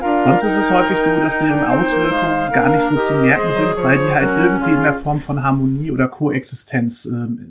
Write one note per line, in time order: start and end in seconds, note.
0.00 0.43 D4
0.00 0.42 F4
0.00 1.68 A#4
0.00 0.41 F5
0.41 0.84 D#4
0.41 2.52 D#4
0.41 2.07 G5
0.85 1.27 D#3
1.27 1.47 D#4
1.47 1.68 D4
1.69 1.90 C4
1.69 2.51 C5
1.90 2.09 A#3
2.09 2.50 G#3
2.09 2.92 F5
2.51 2.92 A#3
2.51 2.95 D4
2.51 3.33 A#4
2.92 3.34 D#3
2.92 3.34 G4
2.92 3.74 D#5
3.33 3.53 G#3
3.33 4.17 G#4
3.33 3.74 C5
3.53 3.74 F#3
3.74 4.17 F3
3.74 3.95 C#5
3.74 4.17 C#5
3.99 4.17 C5
4.17 4.58 F#3
4.17 5.01 C#4
4.17 4.58 F#4
4.17 4.59 A#4
4.58 5.00 C#3
4.58 5.01 F4
4.58 5.02 G#4